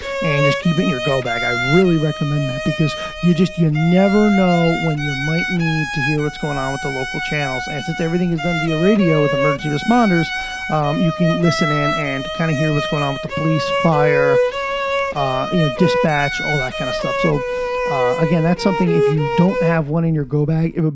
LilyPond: \new Staff \with { instrumentName = "violin" } { \time 4/4 \tempo 4 = 97 cis''4 dis''4 f''4 dis''4~ | dis''2 f''2 | fis''4 gis''4 fis''2~ | fis''4. f''8 dis''8 cis''4 fis''8~ |
fis''4. dis''4 e''4 dis''8~ | dis''4. cis''4 b'4 cis''8~ | cis''8 dis''4 b'8 fis''4 dis''8 cis''8 | b'2 ais'8 gis'8 ais'8 b'8 | }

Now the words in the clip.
and just keep it in your go bag. I really recommend that because you just, you never know when you might need to hear what's going on with the local channels. And since everything is done via radio with emergency responders, um, you can listen in and kind of hear what's going on with the police, fire, uh, you know, dispatch, all that kind of stuff. So, uh, again, that's something if you don't have one in your go bag, it would